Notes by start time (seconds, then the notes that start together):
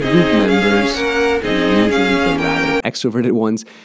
0.00 C4 D#4 G#4 D#5
0.46 C#4 F5
0.93 A#3 A#4 F#5
1.42 C4 D#4 G#4 D#5
1.88 C#4 F5
2.35 A#3 A#4 G5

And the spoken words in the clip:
group members, usually the rather extroverted ones,